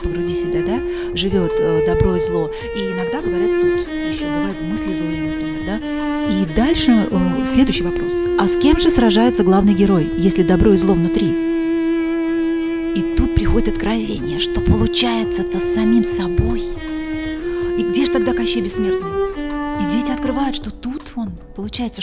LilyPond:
\new Staff \with { instrumentName = "viola" } { \time 4/4 \tempo 4 = 93 f'2 a'2 | ais'4 f'4 dis'8 d'8 dis'4~ | dis'4 d'4 dis'4 c'4 | f'2. e'4~ |
e'1~ | e'2 f'2~ | f'2 dis'4 f'4~ | f'4 fis'8 g'8 d'2 | }